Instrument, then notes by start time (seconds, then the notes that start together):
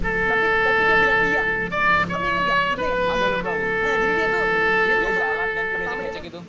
oboe
0.03 A4
1.71 D5
2.08 C#5
2.77 B4
3.43 A4